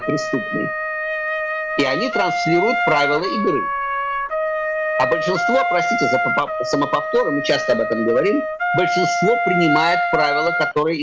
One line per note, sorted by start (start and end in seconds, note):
0.00 2.12 D#5
2.12 3.19 F5
3.21 4.29 C#5
4.30 5.35 D#5
5.35 6.42 F5
6.46 8.59 D#5
8.59 10.71 F5